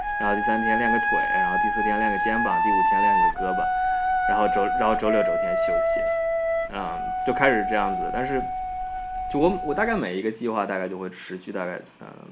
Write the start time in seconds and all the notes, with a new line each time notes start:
0.00 G#5
2.48 A5
3.34 F#5
5.02 E5
6.68 F#5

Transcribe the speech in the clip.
然后第三天练个腿，然后第四天练个肩膀，第五天练个胳膊，然后周然后周六周天休息，嗯，就开始这样子。但是就我我大概每一个计划大概就会持续大概嗯